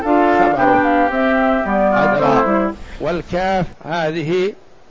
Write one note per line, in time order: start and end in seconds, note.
0.00 0.57 D4
0.00 0.55 F4
0.00 0.54 A4
0.00 0.57 F5
0.55 1.09 B3
0.55 1.09 D4
0.55 1.91 G4
0.55 0.83 G5
0.83 1.10 F5
1.09 1.63 C4
1.09 1.65 E5
1.63 2.18 G3
1.63 2.17 B3
1.63 2.17 D5
1.91 2.18 F4
2.17 2.44 A3
2.17 2.45 C4
2.17 2.73 E4
2.17 2.71 C5
2.44 2.71 G3
2.44 2.72 E4